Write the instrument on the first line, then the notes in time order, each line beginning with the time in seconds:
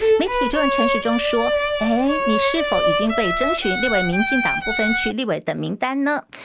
violin
0.00 A4
0.27 B4
0.53 C#5
1.03 D5
2.06 C#5
2.56 D5
3.09 E5
3.61 F#5
4.12 G5
4.61 F#5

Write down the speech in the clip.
媒体追问陈时中说：“哎，你是否已经被征询列为民进党不分区立委的名单呢？”